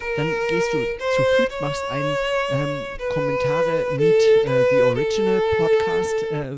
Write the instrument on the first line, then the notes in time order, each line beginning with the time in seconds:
violin
0.00 A#4
0.99 C5
1.49 C#5
2.98 B4
3.98 A4
4.47 B4
4.94 A4